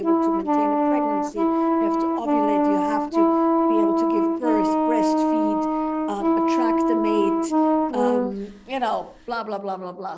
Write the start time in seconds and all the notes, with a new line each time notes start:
0.00 E4
0.42 D4
1.32 E4
2.21 D4
3.09 E4
4.39 D#4
6.16 E4
7.48 D#4
7.90 B3